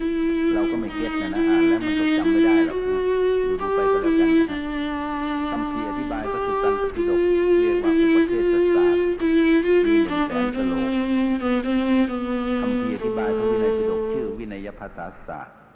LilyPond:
\new Staff \with { instrumentName = "viola" } { \time 4/4 \tempo 4 = 134 e'2 dis'4 e'4 | dis'4 e'4 fis'2 | g'4 e'4 d'2~ | d'2 g'4. f'8~ |
f'4. e'4 f'4.~ | f'8 e'4 f'8 e'8 d'8 b8 c'8~ | c'4. b8 c'4 b4~ | b4 a2. | }